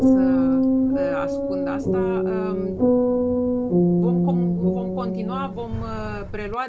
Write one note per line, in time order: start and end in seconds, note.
0.00 0.90 C4
0.90 1.83 C#4
1.85 2.78 F#3
2.79 3.70 B3
3.70 4.62 F3
4.62 5.54 F#3